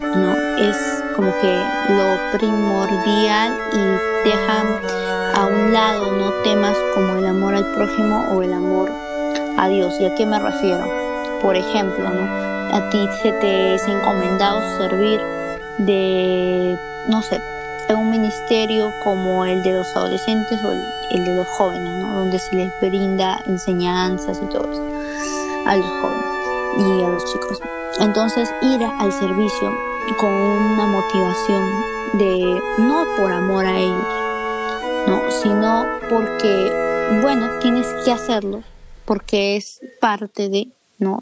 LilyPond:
<<
  \new Staff \with { instrumentName = "violin" } { \time 4/4 \tempo 4 = 50 fis''4 g''4 a''4 e''4 | fis''8 e''8 d''4 e''4 fis''4~ | fis''2 e''2~ | e''4 fis''2.~ |
fis''1~ | fis''8. a''2~ a''16 gis''4~ | gis''4 a''2 gis''4 | fis''2 e''2 | }
  \new Staff \with { instrumentName = "trumpet" } { \time 4/4 a'4 b'4 cis''2~ | cis''4 b'4 a'2~ | a'4 b'2 a'4~ | a'1~ |
a'1~ | a'4 d''2 b'4 | cis''2. gis'4 | cis''4 b'8 a'8 gis'2 | }
  \new Staff \with { instrumentName = "horn" } { \time 4/4 d'2 e'4 a'4 | ais'4 fis'4 e'4 d'4~ | d'2. cis'8 b8 | cis'4 d'2.~ |
d'1~ | d'4 fis'2 e'4~ | e'1~ | e'4 dis'4 b2 | }
  \new Staff \with { instrumentName = "bassoon" } { \time 4/4 d'8 cis'8 b4 a4. g8 | fis4 b4 cis'4 d'4~ | d'8 cis'8 b8 a8 g4 a8 g8 | fis8 e8 d2.~ |
d1 | d'4. cis'8 b4 e'8 dis'8 | cis'8 b8 a2 b4 | a4 b4 e2 | }
>>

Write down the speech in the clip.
¿no? Es como que lo primordial y dejan a un lado, ¿no? Temas como el amor al prójimo o el amor a Dios. ¿Y a qué me refiero? Por ejemplo, ¿no? A ti se te es encomendado servir de, no sé, un ministerio como el de los adolescentes o el, el de los jóvenes, ¿no? Donde se les brinda enseñanzas y todo eso a los jóvenes y a los chicos. Entonces, ir al servicio con una motivación de no por amor a ellos, no, sino porque, bueno, tienes que hacerlo, porque es parte de, ¿no?